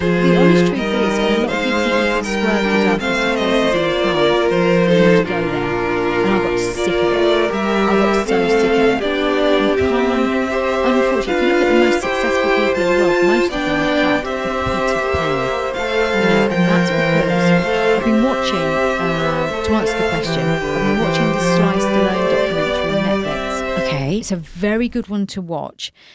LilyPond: <<
  \new Staff \with { instrumentName = "violin" } { \time 4/4 \tempo 4 = 80 c''4 dis''4 f''4 g''4 | f''8 dis''8 d''4 c''4 ais'4~ | ais'4 d''4 e''4 f''4 | d''4 e''2 f''4 |
g''4 a''4 g''4 e''4~ | e''4 f''4 g''4 f''4 | e''2~ e''8 f''8 g''4~ | g''4 d''2 e''4 | }
  \new Staff \with { instrumentName = "violin" } { \time 4/4 gis'4 ais'4 c''4 ais'4 | c''4. ais'4 a'8 f'4~ | f'4 ais'2 a'4 | g'2 c''4 b'4 |
c''2 d''4 c''4~ | c''1~ | c''2.~ c''8 b'8 | c''4 b'8 c''8 d''4. c''8 | }
  \new Staff \with { instrumentName = "viola" } { \time 4/4 f'4 dis'2~ dis'8 d'8 | c'4 f'4. dis'8 d'4~ | d'4 f'4 g'4 c'4 | d'4 c'4 g'4 f'4 |
g'4 f'4 d'4 g'4~ | g'4 a'4 ais'4. a'8 | g'2 a'4 g'4~ | g'1 | }
  \new Staff \with { instrumentName = "cello" } { \time 4/4 f4 g4 gis4 g4 | a4 ais4 f4 ais,4~ | ais,4 ais8 a8 g4 a4 | b4 c'2 d'4 |
e'4 f'4 b4 c'4 | ais4 a8 g8 f8 e8 f8 a8 | c'4. b8 a4 e8 d8 | e8 f8 g8 a8 b8 g8 c'4 | }
>>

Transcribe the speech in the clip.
The honest truth is, and a lot of people think you can swerve the darkest of places and you can't. You have to go there. And I got sick of it. I got so sick of it. You can't, unfortunately, if you look at the most successful people in the world, most of them have had the pit of pain. You know, and that's because I've been watching, um, to answer the question, I've been watching the Sly Stallone documentary on Netflix. okay. It's a very good one to watch